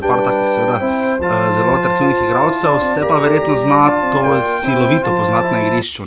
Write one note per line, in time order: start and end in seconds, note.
0.00 0.80 G3
0.00 0.79 D4
0.00 0.79 B4
0.00 1.21 G5
0.79 1.19 C4
0.79 1.19 E4
0.79 2.60 C5
1.19 2.00 F3
1.19 2.99 F4
1.19 3.01 A5
2.00 2.40 F4
2.41 2.61 E4
2.61 2.80 D4
2.61 4.63 D5
2.80 3.00 C4
2.99 3.22 A#3
2.99 3.79 G4
2.99 3.81 A#5
3.23 3.41 A3
3.41 3.81 G3
3.82 4.01 D4
3.82 4.62 F4
3.82 4.23 A5
4.01 4.21 C4
4.23 4.62 A#3
4.23 5.03 G5
4.62 5.02 C4
4.62 5.01 E4
4.62 5.82 C5
5.01 5.82 F3
5.01 5.42 F4
5.01 5.82 A5
5.42 5.82 E4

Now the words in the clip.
par takih, seveda, uh, zelo atraktivnih igralcev, vse pa verjetno zna to silovito poznati na igrišču,